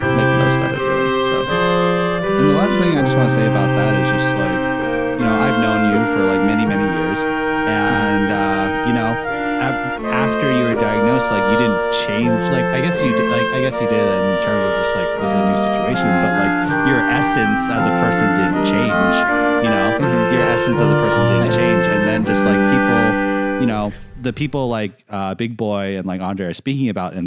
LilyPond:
<<
  \new Staff \with { instrumentName = "clarinet" } { \time 4/4 \tempo 4 = 81 c''2 d''2 | c''2. f''4~ | f''4 g''2.~ | g''8 f''4 dis''4 d''4.~ |
d''8 c''2 d''4.~ | d''8 dis''4 f''4 g''4. | f''4 dis''4 d''4 c''4 | d''4 c''4 b'2 | }
  \new Staff \with { instrumentName = "oboe" } { \time 4/4 g'4 c''2 b'4 | g'2. c''4 | ais'1~ | ais'4. c''4 ais'4.~ |
ais'8 a'4 c''4 ais'4.~ | ais'4. gis'4 g'4. | a'4 ais'8 f'4 g'8 a'4 | ais'4 a'4 g'2 | }
  \new Staff \with { instrumentName = "clarinet" } { \time 4/4 e'4 g'4 gis'4 g'8 f'8 | dis'1 | d'4 dis'2.~ | dis'8 f'2.~ f'8~ |
f'1~ | f'8 ais4 c'8 d'4. c'8~ | c'8 d'4 c'8 d'8 e'8 f'4~ | f'4. dis'8 d'2 | }
  \new Staff \with { instrumentName = "double bass" } { \time 4/4 c4 c'4 f4 g4 | c2 c'8 ais8 a4 | ais4 dis2~ dis16 dis'8.~ | dis'8 d'4 a4 ais4.~ |
ais8 f4 a4 ais4 gis8~ | gis8 g4 f4 dis4. | f4 g8 a8 ais4 f8 dis8 | d8 ais,8 f4 g2 | }
>>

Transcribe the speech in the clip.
make the most of it, really. So, And the last thing I just want to say about that is just like, you know, I've known you for like many, many years. And, uh, you know, after you were diagnosed, like you didn't change. Like, I guess you did, like, I guess you did in terms of just like, this is a new situation, but like your essence as a person didn't change, you know, your essence as a person didn't Thanks. change. And then just like people, you know, the people like uh, Big Boi and like Andre are speaking about in